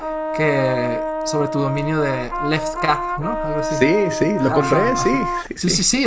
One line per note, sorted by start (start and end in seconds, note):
0.00 2.27 D#4
2.31 2.53 F4
2.53 2.75 D#4
2.75 3.20 F4
3.21 4.55 D#4
4.55 5.45 F4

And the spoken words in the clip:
que sobre tu dominio de Left Cat, ¿no? Algo así. Sí, sí, lo compré, sí, sí, sí, sí.